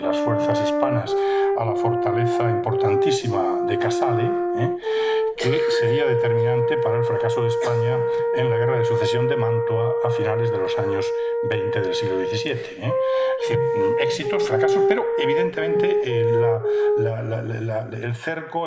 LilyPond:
\new Staff \with { instrumentName = "horn" } { \time 4/4 \tempo 4 = 112 d'2 g'4 f'4~ | f'4 g'4 f'2~ | f'4 a'4 ais'2~ | ais'1~ |
ais'1~ | ais'1 | c''4 ais'4. gis'8 g'4 | ais'4 gis'4 ais'4 gis'4 | }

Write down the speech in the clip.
las fuerzas hispanas a la fortaleza importantísima de Casale, ¿eh? que sería determinante para el fracaso de España en la guerra de sucesión de Mantua a finales de los años 20 del siglo XVII. ¿eh? Mm, éxitos, fracasos, pero evidentemente eh, el cerco,